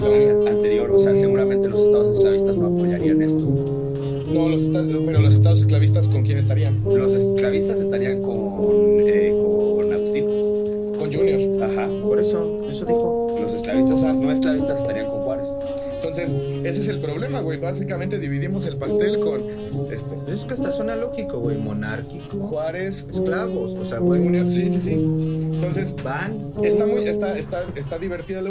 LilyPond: \new Staff \with { instrumentName = "tuba" } { \time 4/4 \tempo 4 = 70 gis4 g4 gis8 g8 f8 dis8 | cis4 dis4 gis,2 | g2 gis2~ | gis4 g4 gis4 ais4 |
c'4 cis'2 cis4~ | cis2 gis4 cis4 | cis'4 cis2 fis4 | f4 dis4 cis4 gis4 | }